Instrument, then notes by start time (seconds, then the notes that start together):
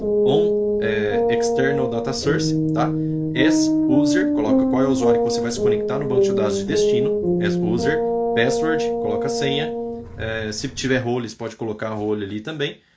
tuba
0.00 G#3
1.10 A#3
2.25 D#3
3.34 D#4
3.88 D4
4.47 C4
4.99 A#3
5.57 G#3
6.12 G3
6.69 G#3
7.22 F3
7.78 A#3